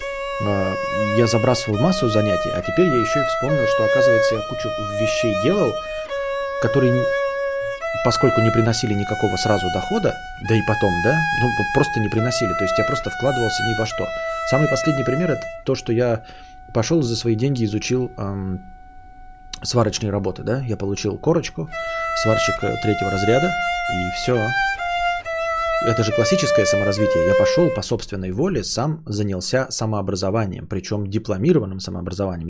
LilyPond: \new Staff \with { instrumentName = "violin" } { \time 4/4 \tempo 4 = 69 cis''2 dis''4 e''4 | cis''4 dis''2 cis''4~ | cis''4 e''4 fis''2 | gis''2 e''4 fis''4 |
e''2 fis''2~ | fis''1~ | fis''4 e''4 f''2 | g''8 f''8 e''4 d''4 c''4 | }